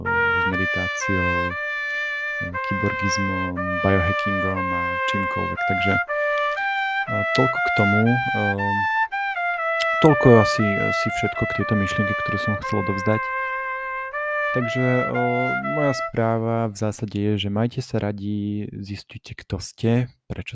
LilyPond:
\new Staff \with { instrumentName = "trumpet" } { \time 4/4 \tempo 4 = 119 ais'4 d''4 c''4 d''4~ | d''4 c''2 d''4~ | d''4 c''2 f''4 | d''4 g''4 e''4 f''4 |
g''4 a''4 g''8 f''8 e''4 | d''4 e''4 f''8 e''8 d''4~ | d''4 c''2. | d''4 e''4 f''4 e''4 | }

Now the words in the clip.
s meditáciou, kyborgizmom, biohackingom a čímkoľvek. Takže toľko k tomu. Toľko asi, asi všetko k tejto myšlienke, ktorú som chcel dovzdať. Takže o, moja správa v zásade je, že majte sa radi, zistujte, kto ste, prečo